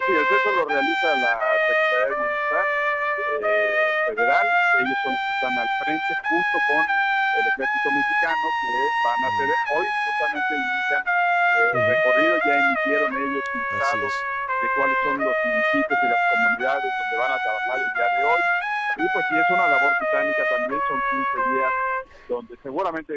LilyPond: \new Staff \with { instrumentName = "trumpet" } { \time 4/4 \tempo 4 = 87 c''4 g''4 dis''4 d''4~ | d''4 dis''4 f''4 g''4~ | g''4 gis''4 g''4 gis''4 | ais''2 gis''4 fis''4 |
f''4 dis''4 f''8 dis''8 cis''4~ | cis''4 c''4 dis''4 f''4 | fis''2 f''4 gis''8 fis''8 | f''4 dis''4 cis''4 c''4 | }